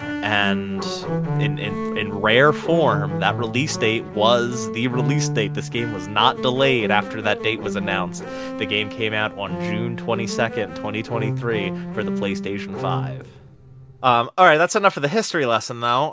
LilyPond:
\new Staff \with { instrumentName = "double bass" } { \time 4/4 \tempo 4 = 146 d'4 g4 fis8 e8 d4 | a4. gis8 a8 f8 d8 e8 | a,4 fis4 g4 a4 | d2 d'4 ais8 a8 |
ais8 g8 c'8 ais8 a8 g8 f4 | c'2. f4~ | f8 g8 a8 b8 c'4 c4 | f4 g2 c4 | }